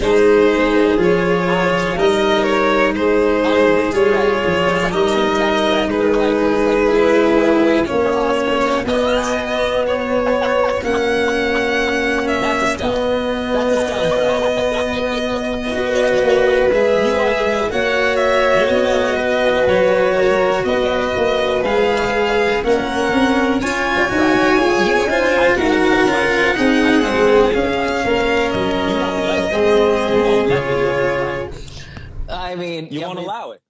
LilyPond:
<<
  \new Staff \with { instrumentName = "violin" } { \time 4/4 \tempo 4 = 61 c''4 cis''4 dis''8 cis''8 c''4 | cis''4 dis''4 b'2 | cis''4 dis''4 cis''4 fis''4~ | fis''8 e''8 dis''2.~ |
dis''4 e''4 fis''8 e''8 dis''4 | cis''4 dis''4 f''4 fis''4 | gis''2 fis''2 | f''4 dis''2 cis''4 | }
  \new Staff \with { instrumentName = "violin" } { \time 4/4 gis'2 ais'4 gis'4~ | gis'4 ais'4 gis'2 | fis'1~ | fis'1 |
b'2 cis''4. b'8~ | b'8 ais'8 b'2 ais'4 | cis''4. c''8 ais'4 gis'4~ | gis'8 ais'4. gis'2 | }
  \new Staff \with { instrumentName = "cello" } { \time 4/4 dis'4 f'4 dis'2 | f'4 dis'2 e'4 | cis'4 b2 cis'4~ | cis'4 b2. |
fis'4 gis'4 fis'2~ | fis'2 gis'4 cis'4 | f'8 fis'8 gis'8 f'8 fis'8 f'8 dis'8 c'8 | cis'2 c'4 f'4 | }
  \new Staff \with { instrumentName = "tuba" } { \time 4/4 gis4 f4 g4 gis4 | g8 f8 g4 gis2 | ais4 b2 ais4~ | ais4 b2.~ |
b8 ais8 gis4 ais4 b4 | fis4 b8 ais8 gis4 ais8 c'8 | cis'8 dis'8 f'8 cis'8 dis'8 cis'8 c'8 gis8 | cis'8 ais8 fis4 gis4 cis4 | }
>>